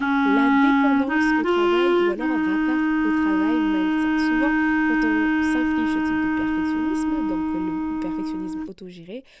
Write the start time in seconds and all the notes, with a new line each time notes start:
0.00 C#4
1.07 D#4
1.43 F4
2.16 D#4